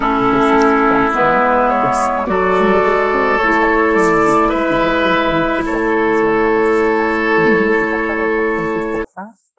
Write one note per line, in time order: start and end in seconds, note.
0.00 1.10 A3
0.00 1.12 C#4
0.00 2.26 E4
0.00 1.13 A4
1.12 2.25 G#3
1.12 2.25 B3
1.12 1.69 B4
1.69 2.25 C#5
2.25 2.81 F#3
2.25 3.39 F#4
2.25 4.48 A4
2.25 3.37 D5
2.81 3.38 G#3
3.37 4.53 A3
3.37 9.04 E4
3.37 3.94 C#5
3.94 4.50 D5
4.48 5.66 G#3
4.48 5.62 B4
4.48 5.63 E5
5.66 9.04 A3
5.66 9.04 A4
5.66 9.04 C#5